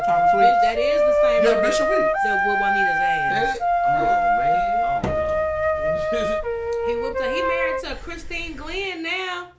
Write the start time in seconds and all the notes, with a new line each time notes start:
0.00 F5
0.73 D5
1.44 D#5
2.13 G5
3.59 F5
5.02 D#5
6.43 A#4
7.13 C5